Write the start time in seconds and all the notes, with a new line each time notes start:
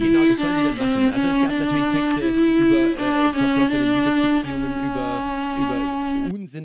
0.00 E4
0.37 D4
0.76 C4
1.12 C#4
1.49 D4
2.21 E4
2.98 D4
3.33 C#4
3.69 D4
4.44 C#4